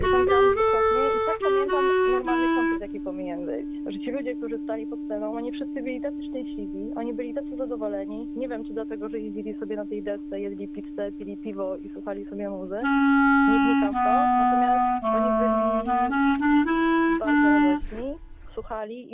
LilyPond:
\new Staff \with { instrumentName = "clarinet" } { \time 4/4 \tempo 4 = 108 fis'8 g'8 a'4. g'8 fis'4 | e'4 d'2.~ | d'1~ | d'1~ |
d'1~ | d'2. cis'4~ | cis'4 b2 a4~ | a8 b8 cis'8 d'8 e'4 d'4 | }